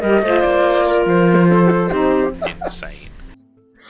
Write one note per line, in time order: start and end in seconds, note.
0.00 0.22 G3
0.00 0.23 G4
0.00 0.22 A#4
0.00 0.41 D#5
0.22 0.43 A3
0.22 1.90 F4
0.22 0.85 C5
0.41 1.05 A#3
0.41 1.04 D5
0.85 1.48 A#4
1.05 1.90 F3
1.05 2.34 C5
1.48 1.90 A4
1.90 2.34 C4
1.90 2.32 D#4
1.90 2.32 G4